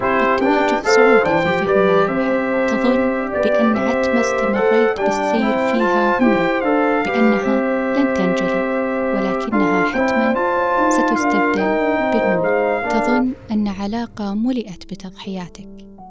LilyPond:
<<
  \new Staff \with { instrumentName = "trumpet" } { \time 4/4 \tempo 4 = 145 c''4 g''4 f''4 g''4 | d''4 e''2. | d''4 e''2 fis''4 | g''2 a''4 g''4 |
f''2 e''2~ | e''2. f''4 | g''4 a''2 f''4 | g''2 f''2 | }
  \new Staff \with { instrumentName = "horn" } { \time 4/4 g'2 c''2 | b'4 c''2. | d''4 c''2. | d''4 c''2.~ |
c''4 b'4 c''2~ | c''2. a'4 | c''2. ais'4~ | ais'4 c''2 ais'8 gis'8 | }
  \new Staff \with { instrumentName = "trombone" } { \time 4/4 e'4 d'4 a'4 d'8 g'8~ | g'1~ | g'2. a'4 | d'4 e'4 f'4 g'4 |
a'4 g'2.~ | g'2. f'4 | e'4 f'2. | dis'2. d'4 | }
  \new Staff \with { instrumentName = "tuba" } { \time 4/4 c'4 b4 a4 e8 f8 | g4 c'2. | b4 c'4 ais4 a4 | g4 c'4 f'4 e'4 |
d'4 g4 c'2~ | c'2. d'4 | c'4 f'4 dis'4 d'4 | dis'8 d'8 c'8 ais8 gis4 ais4 | }
>>